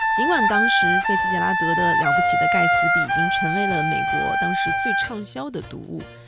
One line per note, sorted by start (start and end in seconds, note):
0.00 0.51 A5
0.52 1.03 G5
1.04 2.04 A5
2.04 3.06 F5
3.07 5.11 G5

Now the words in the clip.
尽管当时菲斯杰拉德的了不起的盖茨比已经成为了美国当时最畅销的读物，